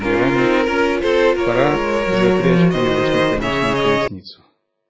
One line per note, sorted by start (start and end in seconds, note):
0.00 0.35 A#3
0.00 0.34 C#4
0.00 0.63 F4
0.00 1.01 A#4
0.35 0.67 C4
0.35 0.66 D#4
0.63 1.01 C#4
0.63 2.03 F4
0.63 0.98 A#4
1.01 1.36 C4
1.01 1.34 A4
1.01 1.35 C5
1.34 1.70 A#3
1.34 2.70 A#4
1.34 2.70 C#5
1.72 2.06 G#3
2.03 2.40 F#3
2.03 3.39 F#4
2.40 2.74 F3
2.70 3.37 D#3
2.70 3.40 C5
2.70 3.38 D#5
3.37 4.05 C#3
3.37 4.08 G#4
3.37 4.08 C#5
3.37 3.74 E5
3.74 4.08 D#5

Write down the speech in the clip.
мирами пора запрячь мою восьмиколесную колесницу